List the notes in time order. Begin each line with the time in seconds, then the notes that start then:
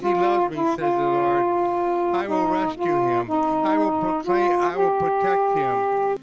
0.00 F4
0.53 E4
0.76 F4
2.25 D#4
2.75 F4
3.25 D#4
4.23 F4
4.72 G4